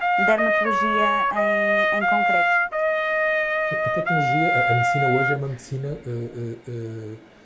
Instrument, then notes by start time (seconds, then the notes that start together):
trumpet
0.00 F5
0.36 D#5
0.65 C#5
1.35 D#5
2.01 F5
2.71 D#5
4.05 F5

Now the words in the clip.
dermatologia em, em concreto. A tecnologia, a, medicina hoje é uma medicina uh, uh,